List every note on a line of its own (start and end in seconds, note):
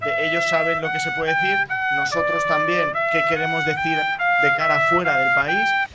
0.01 0.83 E5
0.83 1.25 F#5
1.26 1.68 G5
1.68 2.10 F#5
2.11 2.94 D5
2.94 3.35 E5
3.35 3.76 F#5
3.76 4.18 G5
4.18 4.59 F5
4.59 5.01 E5
5.04 5.46 F5
5.47 5.86 G5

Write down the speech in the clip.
De ellos saben lo que se puede decir, nosotros también qué queremos decir de cara afuera del país